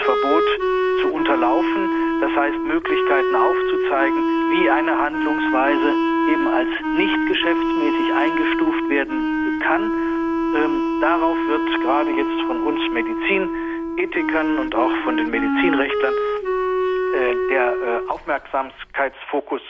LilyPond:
\new Staff \with { instrumentName = "clarinet" } { \time 4/4 \tempo 4 = 106 gis'4 fis'4 e'2~ | e'4 fis'2 e'4~ | e'4 dis'4 e'2 | dis'4 e'2. |
dis'4 e'2.~ | e'1~ | e'4 dis'4 e'8 dis'8 cis'4 | gis'4 fis'2. | }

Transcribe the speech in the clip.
Verbot zu unterlaufen, das heißt Möglichkeiten aufzuzeigen, wie eine Handlungsweise eben als nicht geschäftsmäßig eingestuft werden kann. Ähm, darauf wird gerade jetzt von uns Medizinethikern und auch von den Medizinrechtlern äh, der äh, Aufmerksamkeitsfokus